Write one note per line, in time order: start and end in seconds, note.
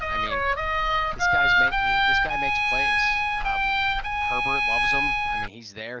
0.00 0.29 D#5
0.29 0.56 C#5
0.56 1.13 D#5
1.19 1.71 F5
1.71 2.28 G5
2.28 3.44 G#5
3.44 4.01 G5
4.03 5.48 G#5